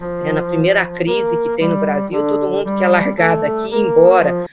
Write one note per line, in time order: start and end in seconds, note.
0.00 1.04 F3
1.06 1.58 A#3
1.59 2.11 G3
2.11 2.63 D3
2.64 3.16 G3
3.16 3.69 A3
3.70 4.21 A#3
4.21 4.47 F3